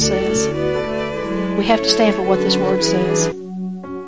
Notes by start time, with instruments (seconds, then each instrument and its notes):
0.00 cello D4, viola F#4, violin A4 D5
0.29 cello C#4
0.53 cello B3, violin B4
0.85 cello A3
1.12 cello G#3, viola E4
1.67 cello A3, violin A4 C#5
2.22 cello D3, viola F#4, violin B4
2.78 cello E3, viola E4, violin G#4
3.05 viola D4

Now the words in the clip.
says. We have to stand for what this word says.